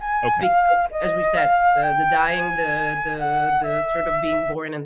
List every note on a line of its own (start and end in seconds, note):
0.00 0.42 G#5
0.42 0.87 F5
0.91 1.37 D#5
1.37 1.82 F5
1.82 2.25 G5
2.25 3.16 G#5
3.18 3.63 F#5
3.63 4.54 E5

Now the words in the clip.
Okay. Because as we said, the the dying, the the the sort of being born and